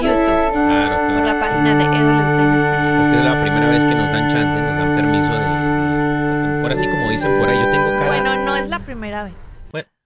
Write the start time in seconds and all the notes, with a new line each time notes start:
0.00 C#4 E4 A4 E5
0.51 D4 F#5
1.51 D3
6.73 F#3 A5
7.19 G3 B4 G5